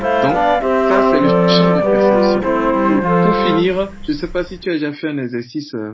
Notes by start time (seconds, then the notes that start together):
0.00 A3 E4 C5 F5
0.30 B3 D4 D5
0.60 C4 G4 E5
1.20 F3 A4 D5
1.81 G3 B3 G4
2.12 F4
2.41 A3 C4 E4 C5
2.74 G3
3.02 F3 F4 A4
3.34 G3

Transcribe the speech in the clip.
Donc ça c'est le champ de perception pour, pour finir, je ne sais pas si tu as déjà fait un exercice euh,